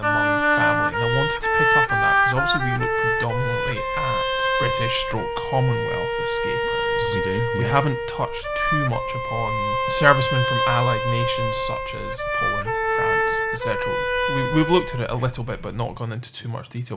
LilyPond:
\new Staff \with { instrumentName = "oboe" } { \time 4/4 \tempo 4 = 128 d'2 ais'4 a'4 | g'4 f'8 g'8 a'4 b'4 | c''2. ais'4~ | ais'1~ |
ais'2 d''4 c''4~ | c''1~ | c''2 d''4 a'4~ | a'4 b'2. | }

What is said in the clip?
among family. And I wanted to pick up on that because obviously we look predominantly at British stroke Commonwealth escapers. We do, We yeah. haven't touched too much upon servicemen from allied nations such as Poland, France, etc. we, we've looked at it a little bit, but not gone into too much detail.